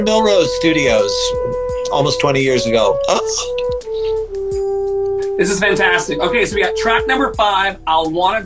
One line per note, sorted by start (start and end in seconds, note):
0.00 2.46 B4
2.48 3.14 C#5
3.14 3.36 A4
3.38 3.83 B4
3.83 4.28 A4
4.28 5.62 G4
5.62 6.06 A4
6.06 6.49 B4
6.49 7.39 A4